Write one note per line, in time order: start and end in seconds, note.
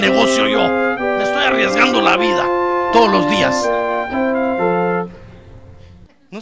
0.00 0.97 C4
0.00 0.49 G4
0.00 0.97 C5
0.00 0.48 E5
0.49 0.97 G#4
0.49 0.96 F5
0.96 1.45 B3
0.96 2.16 G4
0.96 1.42 D5
0.96 1.44 G5
1.42 1.69 C4
1.42 3.10 C5
1.48 1.69 E5
1.69 1.92 D4
1.69 1.93 F5
1.92 2.15 E4
1.92 2.17 G5
2.15 2.87 F4
2.15 4.08 F4
2.15 3.62 A5
2.90 3.11 E4
3.11 3.35 D4
3.11 4.10 D5
3.39 3.61 C4
3.61 4.09 A#3
3.61 4.34 G5
4.10 4.58 C4
4.10 4.58 E4
4.10 5.06 C5
4.34 5.06 F5
4.58 5.05 F3
4.58 5.06 A4